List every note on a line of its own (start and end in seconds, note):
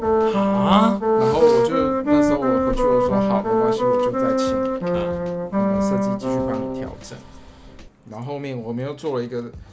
0.00 0.32 A3
0.32 0.99 G3
0.99 1.34 A3
1.38 1.69 A#3
1.69 2.04 C4
2.04 2.39 D4
2.40 2.75 C4
2.75 3.09 B3
3.09 3.42 G3
3.42 3.76 A3
3.76 4.11 B3
4.11 4.80 C4
4.80 5.49 F3
5.51 6.19 G3
6.19 6.88 C3